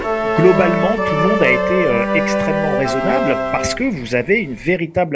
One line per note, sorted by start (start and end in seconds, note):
0.00 0.50 A3
0.00 1.90 A4
0.00 0.94 C#5
0.00 0.96 E5
0.50 0.95 G3
0.95 1.88 F#3
0.95 1.43 D5
0.95 2.83 D5
1.44 1.91 C5
1.88 2.82 G3
1.88 3.77 G4
1.88 2.82 B4
2.82 3.77 C3
2.82 3.76 C5
2.82 3.76 E5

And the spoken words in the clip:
globalement, tout le monde a été euh, extrêmement raisonnable parce que vous avez une véritable